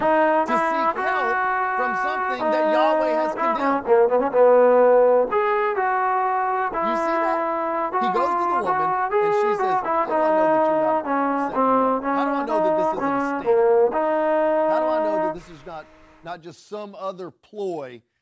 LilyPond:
\new Staff \with { instrumentName = "trombone" } { \time 4/4 \tempo 4 = 125 dis'4 e'4 fis'2~ | fis'4 dis'2 e'8 cis'8 | ais8 b16 cis'16 b2 gis'4 | fis'2 e'2~ |
e'8 fis'8 f'4 fis'4 gis'4 | fis'8 e'8 dis'2 cis'4 | c'4 cis'4 dis'4 cis'4 | ais4 dis'2. | }